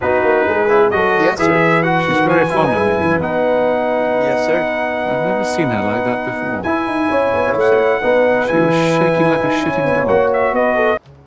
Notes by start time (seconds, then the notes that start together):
0.00 B3 D#4 F#4 B4
0.23 A#3
0.47 G#3 G#4
0.68 E4
0.90 F#3 F#4 A4 D#5
1.36 E3 G#4 B4 E5
1.82 F#4 F#5
2.07 D#3
2.27 E3 G#5
2.49 F#3 E4
2.65 D#4
2.74 G#3 E4
2.99 E3
3.19 B3 D#4 F#5
6.62 E4 G#5
6.86 D#4
7.09 C#4 C#5
7.34 B3
7.56 A3 F#5
8.01 B3 D#4 B4
8.47 E3 E4 G#5
9.16 E4
9.39 D#4
9.62 C#4 C#5
9.84 B3
10.07 A#3 F#4 F#5
10.32 E5
10.52 B3 B4 D#5
10.75 A4